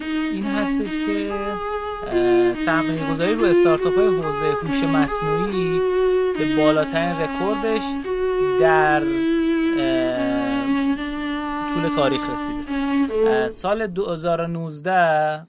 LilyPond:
\new Staff \with { instrumentName = "viola" } { \time 4/4 \tempo 4 = 142 dis'4 cis'4 dis'4 gis'4~ | gis'4 f'4 dis'4 cis'8 dis'8 | f'4 fis'4 gis'4 cis'4 | gis'4 fis'2 dis'4 |
cis'2. fis'4~ | fis'4 e'2. | cis'2 d'2~ | d'2 cis'4 a4 | }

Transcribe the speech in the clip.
این هستش که سرمایه گذاری رو استارتاپ های حوزه هوش مصنوعی به بالاترین رکوردش در طول تاریخ رسیده. سال 2019